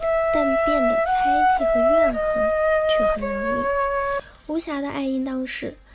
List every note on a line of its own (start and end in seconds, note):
0.00 1.05 E5
1.05 1.58 F#5
1.58 2.11 E5
2.11 3.17 D#5
3.20 4.20 C#5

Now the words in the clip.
但变得猜忌和怨恨却很容易。无瑕的爱应当是